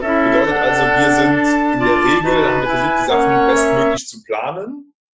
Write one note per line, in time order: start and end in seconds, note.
0.00 0.45 C#4
0.00 0.48 E4
0.00 1.75 A4
0.00 0.45 E5
0.45 2.20 D4
0.45 1.77 D4
0.45 1.31 F#5
1.31 2.63 A5
1.77 2.21 F4
1.77 2.23 D5
2.22 2.66 D#4
2.22 2.64 F#4
2.22 3.10 B4
2.64 3.08 E4
2.64 3.07 E4
2.64 3.08 G#5
3.07 3.95 A#3
3.07 3.97 C#4
3.07 3.97 C#5
3.07 3.52 F#5
3.54 3.97 E5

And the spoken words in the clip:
bedeutet also, wir sind in der Regel, haben wir versucht, die Sachen bestmöglich zu planen,